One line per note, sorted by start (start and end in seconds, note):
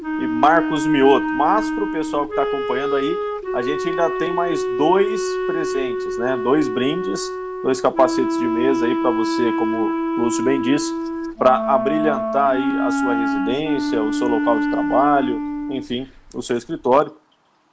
0.00 2.26 D#4
2.27 3.41 G#4
3.42 7.93 F#4
7.93 11.33 E4
11.36 12.47 A3
12.47 13.60 C#4
13.61 15.87 D4